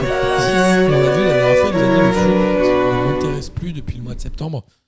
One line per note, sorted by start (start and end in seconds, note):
0.00 0.46 A#3
0.00 1.70 F#4
0.00 1.25 C#5
0.00 0.88 F#5
0.48 0.89 F#3
0.89 1.72 B3
0.89 1.71 D5
1.29 1.71 B4
1.71 2.56 F#3
1.71 2.14 E4
1.71 2.56 A#4
1.71 2.13 C#5
2.14 3.39 D4
2.14 3.39 B4
2.56 3.39 B2
2.56 3.42 F#4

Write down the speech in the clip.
Gis, on l'a vu la dernière fois, il nous a dit le foot ne m'intéresse plus depuis le mois de septembre.